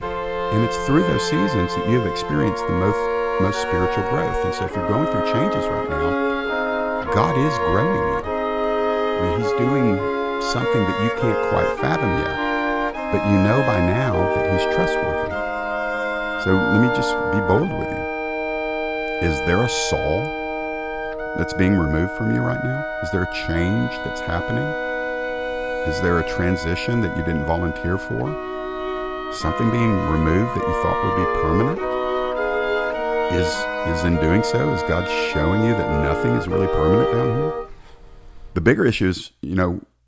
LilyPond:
<<
  \new Staff \with { instrumentName = "oboe" } { \time 4/4 \tempo 4 = 51 c''2 cis''2 | dis''4 f''4 cis''4 dis''4 | f''2 g''4 gis''4 | g''4 f''2 g''4~ |
g''2 fis''2~ | fis''1 | dis''2 d''4 dis''8 f''8 | fis''4 f''2 dis''4 | }
  \new Staff \with { instrumentName = "violin" } { \time 4/4 a'2 ais'2 | gis'2 ais'4 gis'4~ | gis'4 cis''8 c''8 ais'4 c''4 | g'4 c''4 ais'2~ |
ais'1 | b'1 | fis'4 b'4 ais'8 gis'8 fis'8 gis'8 | ais'8 b'8 ais'4. gis'8 g'4 | }
  \new Staff \with { instrumentName = "trombone" } { \time 4/4 f'2. fis'4 | dis'4 cis'8 dis'8 f'4 dis'4 | cis'8 f'8 ais'8 gis'8 g'8 f'8 dis'4~ | dis'2 d'4 dis'4~ |
dis'1~ | dis'1~ | dis'4 f'2 dis'4~ | dis'2 d'4 ais4 | }
  \new Staff \with { instrumentName = "bassoon" } { \time 4/4 f2 ais2 | c'4 cis'8 c'8 ais4 c'4 | cis'4 ais4 dis'8 d'8 c'4 | ais4 gis4 ais4 dis4~ |
dis2. dis'4 | b1~ | b4 gis4 ais4 b4 | ais8 gis8 ais4 ais,4 dis4 | }
>>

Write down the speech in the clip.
And it's through those seasons that you have experienced the most, most spiritual growth. And so if you're going through changes right now, God is growing you. I mean, He's doing something that you can't quite fathom yet, but you know by now that He's trustworthy. So let me just be bold with you. Is there a Saul that's being removed from you right now? Is there a change that's happening? Is there a transition that you didn't volunteer for? Something being removed that you thought would be permanent? Is is in doing so is God showing you that nothing is really permanent down here? The bigger issue is, you know,